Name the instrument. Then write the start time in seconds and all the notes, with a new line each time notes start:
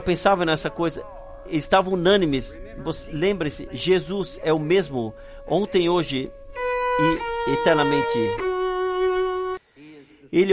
violin
0.00 C#5
6.56 B4
7.18 A#4
8.39 F#4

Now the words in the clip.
pensava nessa coisa, estavam unânimes. Lembre-se, Jesus é o mesmo ontem, hoje e eternamente. Ele